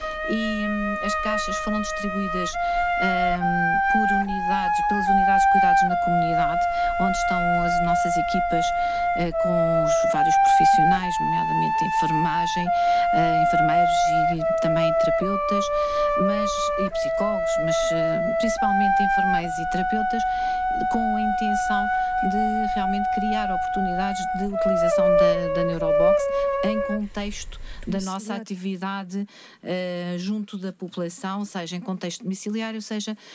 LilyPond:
\new Staff \with { instrumentName = "flute" } { \time 4/4 \tempo 4 = 71 dis''2. f''4 | g''4 gis''4 g''4 f''4~ | f''2. e''4 | g''4 a''2 f''4~ |
f''4 e''4 d''2 | e''2 g''4 fis''4~ | fis''1~ | fis''4 e''8 d''8 cis''8 d''8 cis''4 | }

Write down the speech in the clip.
e um, as caixas foram distribuídas um, por unidades, pelas unidades de cuidados na comunidade, onde estão as nossas equipas uh, com os vários profissionais, nomeadamente enfermagem, uh, enfermeiros e também terapeutas, mas, e psicólogos, mas uh, principalmente enfermeiros e terapeutas, com a intenção de realmente criar oportunidades de utilização da, da Neurobox em contexto da nossa atividade uh, junto da população, seja em contexto domiciliário, seja